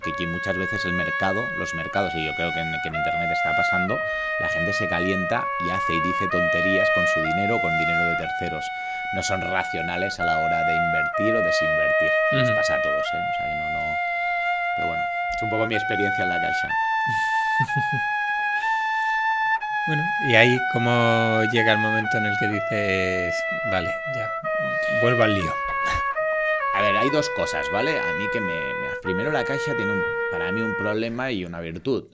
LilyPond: \new Staff \with { instrumentName = "trumpet" } { \time 4/4 \tempo 4 = 62 cis''2 fis''4 f''4 | dis''4. cis''4 dis''4 f''8~ | f''8 fis''2 f''4 dis''8~ | dis''4. f''2~ f''8~ |
f''16 fis''4 a''4 gis''4 a''8.~ | a''16 gis''4 fis''4 gis''8 fis''8 e''8.~ | e''4~ e''16 dis''4 cis''8. dis''8 cis''8 | b'2 ais'2 | }